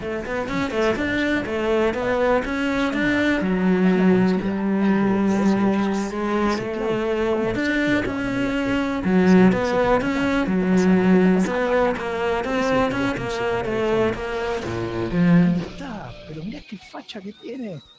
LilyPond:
\new Staff \with { instrumentName = "cello" } { \time 4/4 \tempo 4 = 123 a8 b8 cis'8 a8 d'4 a4 | b4 cis'4 d'4 fis4~ | fis4 g2.~ | g8 gis4 a2 d'8~ |
d'8 cis'2 fis4 b8~ | b8 cis'4 fis2 b8~ | b8 ais4 c'4 cis'8 ais4 | a4 ais4 ais,4 f4 | }